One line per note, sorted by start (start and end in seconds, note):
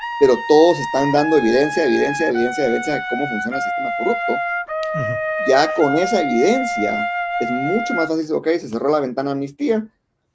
0.00 1.15 A#5
1.16 2.32 G#5
2.33 3.49 F#5
3.50 4.66 F5
4.67 5.80 D#5
5.80 8.10 F5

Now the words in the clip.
pero todos están dando evidencia, evidencia, evidencia, evidencia de cómo funciona el sistema corrupto. Ya con esa evidencia es mucho más fácil, ok, se cerró la ventana de amnistía,